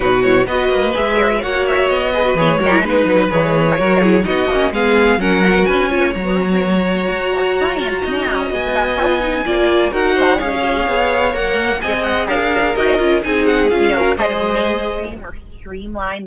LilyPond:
<<
  \new Staff \with { instrumentName = "violin" } { \time 4/4 \tempo 4 = 127 b'8 cis''8 dis''4 e''4 fis''8 e''8 | dis''4 cis''4 b'4 cis''4~ | cis''4 dis''4 f''4 fis''4 | gis''4 ais''2.~ |
ais''2 gis''2~ | gis''4 fis''4 f''2 | fis''4 gis''8 fis''8 f''4 dis''4 | gis''8 fis''8 f''4 dis''2 | }
  \new Staff \with { instrumentName = "violin" } { \time 4/4 fis'4 b'2 cis''4~ | cis''8 b'4 ais'8 b'2 | ais'8 gis'8 fis'4 gis'4 ais'4 | b'8 cis''2.~ cis''8~ |
cis''4 dis''2. | d''4 ais'8 c''8 cis''2~ | cis''4 dis''4 ais'2 | gis'4. ais'8 c''2 | }
  \new Staff \with { instrumentName = "viola" } { \time 4/4 dis'8 e'8 fis'4 gis'4 fis'4~ | fis'8 gis'16 fis'16 gis'8 fis'16 e'16 dis'4 gis'4 | fis'8 e'8 dis'8 cis'8 b4 cis'8 fis'8~ | fis'8 f'8 fis'2.~ |
fis'2. f'8 dis'8 | f'4 fis'4 gis'2 | ais'4 gis'2 fis'8 f'8 | dis'4 f'8 fis'8 gis'2 | }
  \new Staff \with { instrumentName = "cello" } { \time 4/4 b,4 b8 ais8 gis4 ais4 | b4 e8 fis8 gis8 fis8 e4 | fis4 b8 ais8 gis4 fis4 | cis'4 fis2 fis'4~ |
fis'8 f'8 dis'8 cis'8 b2 | ais4 dis'4 cis'4 b4 | ais4 c'4 d'4 dis'8 cis'8 | c'4 cis'4 gis2 | }
>>